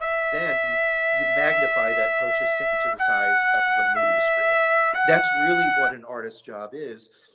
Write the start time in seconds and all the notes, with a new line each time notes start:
0.00 E5
2.98 F#5
3.95 E5
4.94 F#5